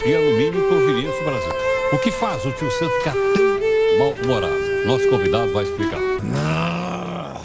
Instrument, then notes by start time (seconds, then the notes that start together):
violin
0.00 A4
0.53 G4
1.03 C5
2.58 B4
3.12 G4
3.60 A4
4.16 G4
5.78 E4
5.95 F#4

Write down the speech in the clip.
e alumínio provenientes do Brasil. O que faz o tio Sam ficar tão mal-humorado? Nosso convidado vai explicar.